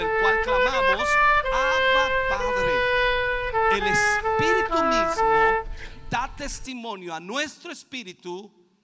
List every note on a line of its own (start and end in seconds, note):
0.00 0.46 A4
0.46 0.70 B4
0.72 0.95 C5
0.98 1.43 D5
1.43 2.37 C5
2.39 3.53 B4
3.53 3.76 A4
3.79 4.23 G#4
4.23 4.69 A4
4.69 5.16 E4
5.16 5.63 A4